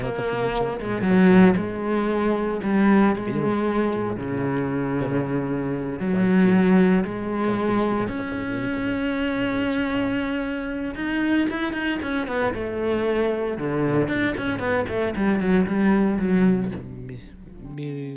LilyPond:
\new Staff \with { instrumentName = "cello" } { \time 4/4 \tempo 4 = 115 ais4. gis8 fis4 gis4~ | gis4 g4 gis2 | cis2.~ cis8 fis8~ | fis4. gis2 cis'8~ |
cis'1~ | cis'4 dis'4 e'8 dis'8 cis'8 b8 | a2 d4 d'8 cis'8 | b8 a8 g8 fis8 g4 fis4 | }